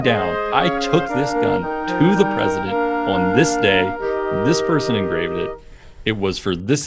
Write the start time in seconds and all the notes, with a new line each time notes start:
0.00 G#3 G#4 C5 D#5
0.53 C#4 C#5 F5
0.82 C5
1.08 D4 A#4
1.33 A#3
1.60 D#3 D#4 G5
1.86 F3
2.14 G3
2.40 D#3
2.65 A#3 D4 F5
3.98 D#3 G4 D#5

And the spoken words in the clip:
down, I took this gun to the president on this day. This person engraved it. It was for this